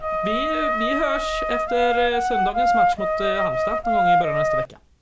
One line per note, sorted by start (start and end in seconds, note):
0.00 1.67 D#5
1.67 2.09 F5
2.09 2.52 F#5
2.53 2.95 F5
2.97 3.81 D#5
3.83 4.22 F5
4.22 4.65 D#5